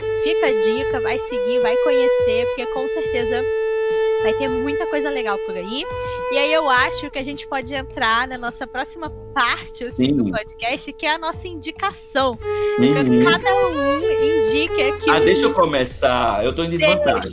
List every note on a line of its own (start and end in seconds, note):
0.00 1.29 A4
1.29 2.57 B4
2.57 5.80 A4
5.81 7.10 B4
7.10 12.41 A4
12.41 13.06 G#4
13.07 13.39 A4
13.42 13.73 B4
13.73 14.01 C#5
14.01 14.66 A4
14.67 15.00 G#4
15.00 15.65 A4